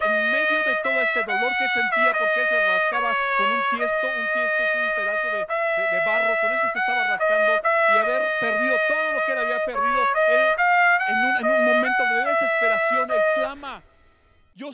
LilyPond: \new Staff \with { instrumentName = "trumpet" } { \time 4/4 \tempo 4 = 142 dis''2 e''4 fis''4~ | fis''8 e''8 dis''2 cis''4~ | cis''4 dis''2.~ | dis''4 e''2. |
fis''4 dis''4 e''4 dis''4~ | dis''2. cis''4 | dis''4 f''4 fis''4 dis''4 | fis''4 e''2 dis''4 | }